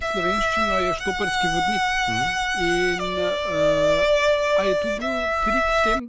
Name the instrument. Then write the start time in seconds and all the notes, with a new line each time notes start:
violin
0.01 E5
1.00 F#5
2.99 D5
5.01 E5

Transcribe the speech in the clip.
v slovenščino je Štoparski vodnik. Mhm. In uh, a je tu bil trik v tem,